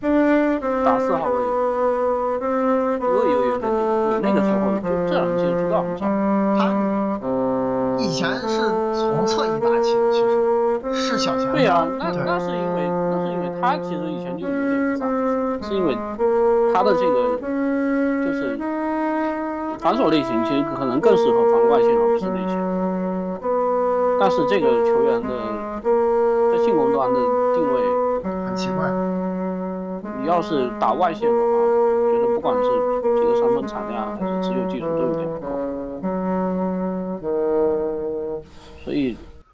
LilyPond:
\new Staff \with { instrumentName = "bassoon" } { \time 4/4 \tempo 4 = 50 d'8 c'8 b4 c'8 b8 a8 g8 | f4 g4 c4 a4 | ais4 c'4 f2 | cis'8 c'8 gis8 ais8 b8 cis'4 dis'8~ |
dis'8 e'4 ais4 fis4 b8~ | b8 ais8 gis8 ais4 b4 fis8~ | fis4 gis4 ais4 b8 ais8 | gis8 fis8 e8 cis8 fis4 dis4 | }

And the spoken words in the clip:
打四号位。低位又有点顶不住，那个时候就这人其实出道很早。他以前是从侧翼打起的，其实是小前锋。对啊，那那是因为那是因为他其实以前就有点不三不四嘛，是因为他的这个就是防守类型其实可能更适合防外线而不是内线。但是这个球员的在进攻端的定位很奇怪。你要是打外线的话，我觉得不管是这个三分产量还是持有技术都有点不够，所以，